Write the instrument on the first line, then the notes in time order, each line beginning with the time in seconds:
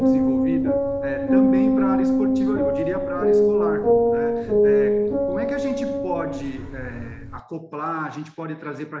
tuba
0.00 C4
0.65 C#4
1.27 C4
2.55 C#4
3.19 G#3
3.83 A#3
4.48 G#3
5.10 C#4